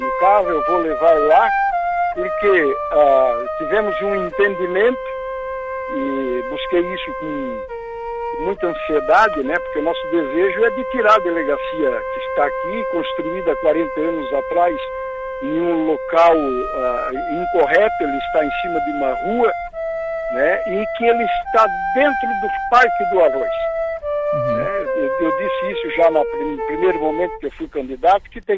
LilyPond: \new Staff \with { instrumentName = "flute" } { \time 4/4 \tempo 4 = 70 c''8 d''8 dis''8 g''8 f''8 dis''8 d''4 | dis''4 c''2.~ | c''4 ais'4 dis''4 c''4~ | c''1~ |
c''2. dis''4 | f''2. e''4~ | e''8 f''8 g''4. f''8 e''4 | d''4 c''4 ais'4 a'4 | }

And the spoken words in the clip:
no carro, eu vou levar lá, porque uh, tivemos um entendimento e busquei isso com muita ansiedade, né? Porque o nosso desejo é de tirar a delegacia que está aqui, construída há 40 anos atrás, em um local uh, incorreto, ele está em cima de uma rua, né? E que ele está dentro do Parque do Arroz. Uhum. Né? Eu, eu, disse isso já no prim, primeiro momento que eu fui candidato, que tem